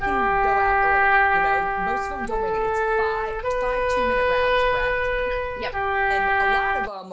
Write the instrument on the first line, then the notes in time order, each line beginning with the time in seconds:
oboe
0.00 G4
2.28 A4
3.43 B4
5.72 G4